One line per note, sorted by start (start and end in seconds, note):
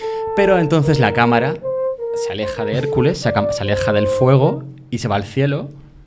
0.00 0.78 A4
0.81 1.61 A#4
1.61 1.98 C5
1.98 2.38 A#4
2.39 2.56 C5
2.56 2.76 A#4
2.78 3.18 A4
3.21 3.61 D5
3.61 4.38 C5
4.38 4.58 A#4